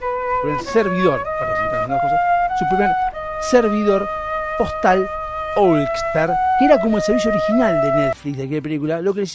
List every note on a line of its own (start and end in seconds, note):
0.00 0.63 B4
0.65 1.24 C#5
1.24 1.86 D#5
1.88 2.48 F5
2.48 3.10 F#5
3.12 5.62 D#5
5.62 6.25 E5
6.25 6.71 F#5
6.71 6.87 E5
6.88 7.51 D#5
7.51 8.13 E5